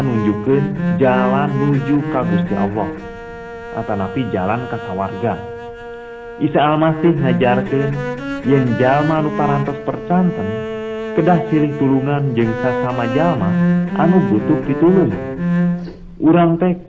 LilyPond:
\new Staff \with { instrumentName = "cello" } { \time 4/4 \tempo 4 = 121 gis4 g8 f8 g4 gis8 ais8 | dis8 f8 g8 dis8 ais2~ | ais1~ | ais4.~ ais16 dis8. f8 g8 a8 |
b8 cis'8 a8 d'4 gis4 a8~ | a1~ | a4 b4 c'4 f4 | g4 c8 d8 e8 c8 f4 | }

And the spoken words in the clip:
nunjukkeun jalan nuju ka Gusti Allah atanapi jalan ka sawarga. Isa Almasih ngajarkeun yen jalma anu parantos percanten kedah silih tulungan jeung sasama jalma anu butuh pitulung. Urang teh